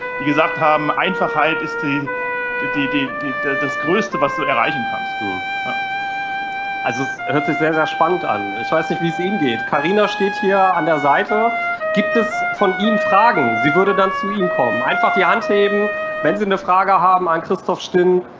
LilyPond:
\new Staff \with { instrumentName = "trumpet" } { \time 4/4 \tempo 4 = 117 b'2 ais'2 | b'2 d''2 | c''4 g''2.~ | g''2 f''4 g''4~ |
g''2. gis''4~ | gis''4 fis''4 f''4 dis''4 | f''8 fis''8 dis''4 f''4 cis''4 | dis''4 f''4 dis''2 | }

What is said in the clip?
die gesagt haben, Einfachheit ist die, die, die, das Größte, was du erreichen kannst. Mhm. Ja. Also es hört sich sehr, sehr spannend an. Ich weiß nicht, wie es Ihnen geht. Karina steht hier an der Seite. Gibt es von Ihnen Fragen? Sie würde dann zu Ihnen kommen. Einfach die Hand heben, wenn Sie eine Frage haben an Christoph Stinn.